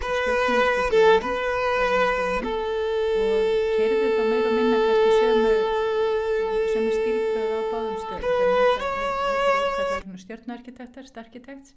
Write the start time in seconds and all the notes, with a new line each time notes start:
0.01 B4
0.90 A4
1.21 B4
2.43 A4
8.22 B4
8.79 C#5